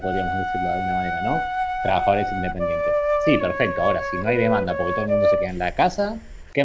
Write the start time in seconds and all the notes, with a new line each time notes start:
0.00 F#5
2.58 D5
3.39 C#5
4.24 B4
4.67 C#5
5.08 D5